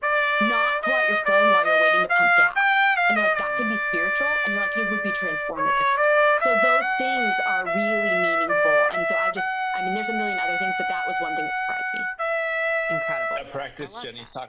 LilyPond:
\new Staff \with { instrumentName = "trumpet" } { \time 4/4 \tempo 4 = 143 d''2 dis''4 d''4 | dis''4 f''4 g''4 f''8 dis''8 | d''1~ | d''4~ d''16 cis''4 d''4 e''8.~ |
e''16 fis''2 e''4.~ e''16~ | e''16 d''4 e''4 fis''4.~ fis''16~ | fis''1~ | fis''4 e''2. | }